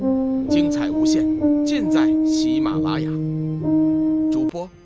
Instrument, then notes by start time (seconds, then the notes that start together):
tuba
0.00 C4
0.48 D4
0.91 D#4
1.40 D4
1.82 D#4
2.71 D#3
3.63 D#4